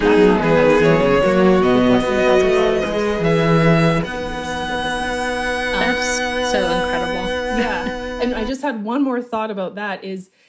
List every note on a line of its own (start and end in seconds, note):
0.00 0.16 G#3
0.00 1.23 B3
0.00 0.38 D#4
0.00 0.40 G#4
0.16 0.36 F#3
0.41 0.61 E3
0.41 1.23 G#4
0.41 0.82 B4
0.61 0.80 D#3
0.80 1.00 E3
0.80 1.62 C#5
1.00 1.20 C#3
1.23 1.61 F#3
1.23 1.62 A#3
1.23 2.02 F#4
1.61 1.99 B2
1.61 2.03 B3
1.61 3.23 D#5
1.99 2.40 B3
1.99 2.84 F#4
1.99 8.50 B4
2.42 2.82 A3
2.84 3.20 G#3
2.84 4.05 G#4
3.20 4.01 E3
3.20 4.03 E5
4.03 8.50 B3
4.03 8.50 D#4
4.03 8.49 F#5